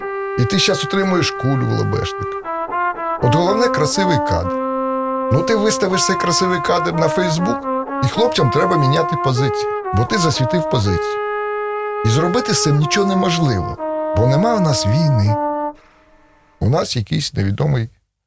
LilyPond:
\new Staff \with { instrumentName = "trombone" } { \time 4/4 \tempo 4 = 122 g'1~ | g'4 e'8 f'8 e'8 d'8 c'4 | d'4 c'2. | f'2 dis'4 cis'8 c'8 |
cis'8 dis'8 f'2 gis'4 | fis'8 f'8 dis'4 gis'2~ | gis'2 f'2 | dis'2. d'4 | }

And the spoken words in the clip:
І ти зараз отримуєш кулю в лобешник. От головне красивий кадр. Ну, ти виставиш цей красивий кадр на Фейсбук, і хлопцям треба міняти позиції, бо ти засвітив позицію. І зробити з цим нічого неможливо, бо нема в нас війни. У нас якийсь невідомий,